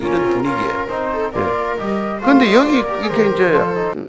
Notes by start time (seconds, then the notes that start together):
0.00 A#3 C#4 F4 A#4
0.24 C4
0.43 C#4 F4 A#4
0.87 C4 D#4 C5
1.12 A4
1.31 A#3 F4 A#4 D5
1.76 G3 G4 D#5
2.18 A3 F4 C5 F5
2.45 D#5
2.64 A#3 D5
2.83 G4 A#4
3.02 G#4
3.08 D#3 G4 C5
3.50 F3 F4 A4
3.74 D#4